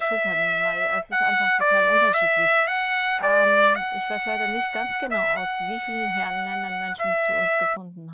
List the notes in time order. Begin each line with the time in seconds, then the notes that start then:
0.00 E5
1.11 F#5
1.60 D5
2.13 E5
2.67 F#5
3.22 D5
3.75 F#5
5.10 E5
5.36 F#5
6.98 E5